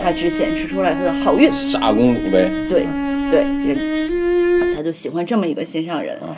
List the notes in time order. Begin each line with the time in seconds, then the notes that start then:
0.00 D#4
0.68 C#4
2.08 D#4
2.74 C#4
3.75 D#4
4.08 F4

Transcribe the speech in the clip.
她只显示出来她的好运，傻公主呗。对嗯。对，人，他就喜欢这么一个心上人，